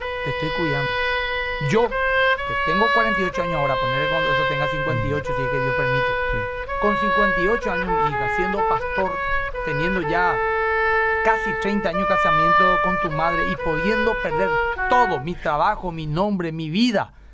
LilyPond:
\new Staff \with { instrumentName = "oboe" } { \time 4/4 \tempo 4 = 126 b'1 | c''4 cis''2 c''4~ | c''2. b'4~ | b'2 cis''2 |
b'8 a'8 gis'4 a'8 b'8 cis''4 | b'4 a'2.~ | a'4 d''2~ d''8 cis''8~ | cis''8 b'4. ais'4 fis'4 | }